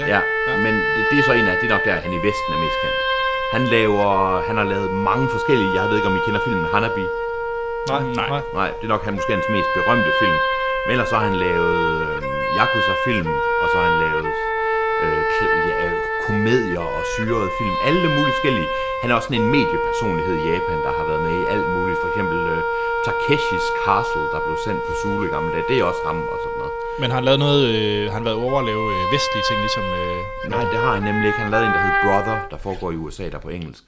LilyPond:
\new Staff \with { instrumentName = "oboe" } { \time 4/4 \tempo 4 = 59 a'2 c''2 | ais'1~ | ais'4 c''2 ais'4 | c''4 ais'4 a'2~ |
a'8 b'8 c''2 ais'4~ | ais'1~ | ais'1 | c''2 ais'8 gis'8 g'4 | }